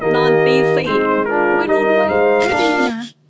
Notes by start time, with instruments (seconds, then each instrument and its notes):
0.00 tuba D#3, trombone A#3, horn G4, trumpet D#5
0.86 tuba G#3, trombone C4, horn D#4, trumpet C5
1.25 trombone D4, horn F4, trumpet A#4
1.66 tuba G3, trombone D#4, horn A#4, trumpet D#5
2.07 tuba G#3, horn C5, trumpet F5
2.48 tuba A#3, trombone D4, horn A#4
2.72 horn F4